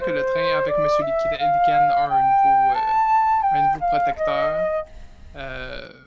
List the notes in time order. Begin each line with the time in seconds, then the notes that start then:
0.00 C5
0.67 D5
1.01 E5
1.38 F5
2.08 G5
2.74 A5
3.42 G5
3.80 F5
4.16 D#5